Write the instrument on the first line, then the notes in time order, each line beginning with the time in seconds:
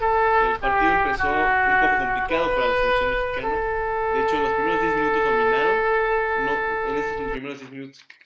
oboe
0.00 A4
0.61 G4
1.18 F#4
2.29 B4
3.42 A4